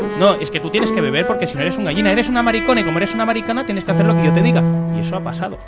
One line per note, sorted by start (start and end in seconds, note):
0.00 0.78 G#3
0.81 1.16 A3
1.16 1.54 B3
1.54 1.93 C4
1.94 2.33 D4
2.33 3.87 E4
3.87 5.43 E3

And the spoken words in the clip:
No, es que tú tienes que beber porque si no eres un gallina. Eres una maricona y como eres una maricona tienes que hacer lo que yo te diga. Y eso ha pasado.